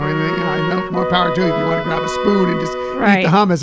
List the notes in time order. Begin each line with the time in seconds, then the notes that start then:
0.00 F#3 F#4 A#4 C#5
0.92 B3 B4 D#5
1.37 E3 G#4 E5
1.83 B3 F#4 D#5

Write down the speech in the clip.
And you know, I know more power to you if you want to grab a spoon and just eat the hummus.